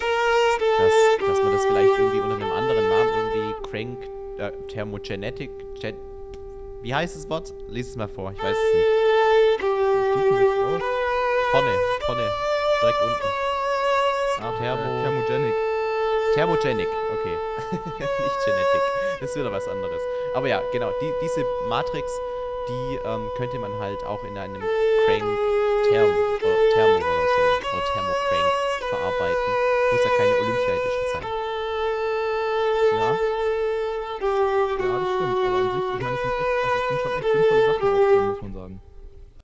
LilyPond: \new Staff \with { instrumentName = "violin" } { \time 4/4 \tempo 4 = 50 ais'8 a'8 g'4 a'4 g'4~ | g'2. a'4 | g'4 b'4 d''4 cis''4 | a'2. cis''4 |
b'1~ | b'8 a'8 gis'4 a'8 b'8 cis''4 | b'2 a'2~ | a'8 g'8 fis'4 b'4 a'8 g'8 | }